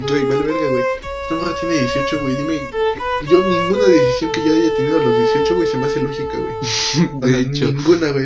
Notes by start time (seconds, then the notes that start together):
0.00 G#4
0.49 C5
1.02 C#5
2.71 A4
2.98 B4
3.26 C#5
3.73 B4
4.21 A4